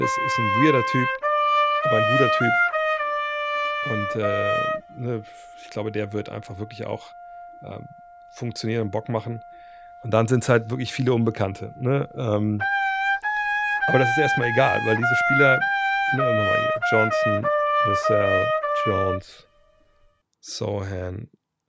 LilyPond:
\new Staff \with { instrumentName = "trumpet" } { \time 4/4 \tempo 4 = 100 c''2 d''4 dis''4 | f''8 dis''8 d''2 dis''4 | f''1~ | f''1~ |
f''1~ | f''4 g''4 gis''4 g''4 | gis''4 f''4 g''4 dis''4 | f''8 dis''8 d''4 dis''4 d''4 | }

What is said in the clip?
ist, ist ein weirder Typ, aber ein guter Typ. Und äh, ne, ich glaube, der wird einfach wirklich auch äh, funktionieren und Bock machen. Und dann sind es halt wirklich viele Unbekannte. Ne? Ähm, aber das ist erstmal egal, weil diese Spieler, ne, nochmal hier, Johnson, Vassell, Jones, Sohan,